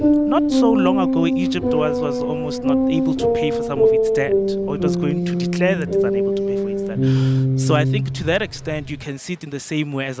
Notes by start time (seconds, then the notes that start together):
0.00 D4
0.50 C4
1.62 B3
2.63 C4
3.19 A#3
3.75 A3
4.27 G3
4.79 F3
5.90 G3
6.95 C3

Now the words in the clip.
not so long ago, Egypt was, was almost not able to pay for some of its debt, or it was going to declare that it's unable to pay for its debt. So I think to that extent, you can see it in the same way as